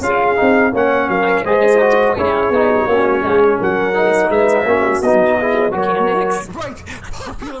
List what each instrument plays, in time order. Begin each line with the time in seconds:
0.00 tuba C#4, trombone F4, horn G#4, trumpet F5
0.36 tuba C4, trombone D#4
0.71 tuba A#3, trombone C#4, horn C#5, trumpet F#5
1.08 tuba F#3, horn A#4, trumpet F5
1.43 tuba G#3, trombone G#4, horn C5, trumpet D#5
1.80 trombone F#4
2.14 tuba C#4, trombone E4, horn G#4, trumpet C#5
2.50 tuba B3, trombone D#4
2.86 tuba A#3, trombone C#4, horn F#4
3.23 tuba G#3, horn G#4
3.58 tuba F#3, horn A#4, trumpet F#5
3.93 trombone D#4
4.29 tuba G#3, horn B4, trumpet E5
4.64 tuba A#3, trombone C#4, horn F#4
5.01 tuba B3, trombone D#4, trumpet D#5
5.38 trombone E4, horn G#4
5.71 tuba F#3, trombone F#4, horn A#4, trumpet C#5